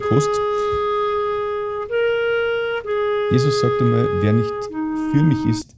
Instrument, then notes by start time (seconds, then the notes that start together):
clarinet
0.00 G#4
1.88 A#4
2.84 G#4
4.69 D#4